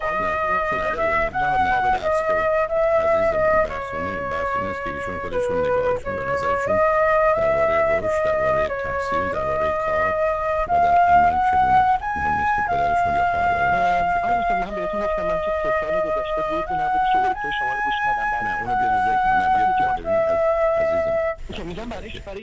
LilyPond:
\new Staff \with { instrumentName = "flute" } { \time 4/4 \tempo 4 = 90 dis''4. e''8 fis''4 dis''4 | e''4 dis''8 cis''2~ cis''8 | b'4 cis''4 dis''4 e''4 | dis''4 cis''4 dis''2 |
f''4 fis''4 gis''4 f''4~ | f''2 dis''2~ | dis''4 fis''4 gis''2 | fis''2 e''2 | }